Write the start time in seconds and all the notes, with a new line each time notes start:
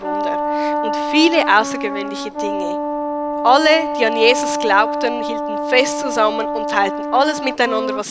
0.00 D4
1.55 C#4
2.32 D4
7.63 C4